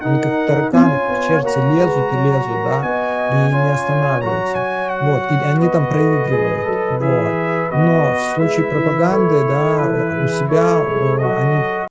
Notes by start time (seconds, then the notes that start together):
0.00 D#4 A#4 F#5
0.72 C#4 F4 C#5 G#5
1.08 B3
1.42 A#3 F#4 A#5
1.77 G#3 B4
2.10 F#3 C#5
2.50 A#4
2.82 B3 D#5 G#5
3.51 C#4 F4 C#5
4.21 F#3 F#4 A#5
4.54 G#5
4.89 F#5
5.58 B3 B4 D#5
5.95 A3
6.30 G#3 G#4
6.64 F#3 A4
6.99 E3 G#4 E5
7.70 B3 F#4 D#5
8.38 G#3 E4 E5
8.74 E3
9.09 A3 C#5
9.47 A4
9.77 E3 B4
10.13 G#4
10.48 A3 A4 C#5
10.86 G#3
11.17 F#3 F#4 D#5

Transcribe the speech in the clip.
Они как тараканы, как черти лезут и лезут, да, и не останавливаются. Вот, и они там проигрывают, вот. Но в случае пропаганды, да, у себя э, они